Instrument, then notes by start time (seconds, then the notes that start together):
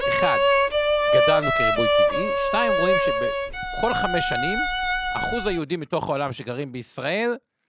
violin
0.00 C#5
0.71 D5
1.42 E5
1.75 D5
2.11 C#5
3.53 F#5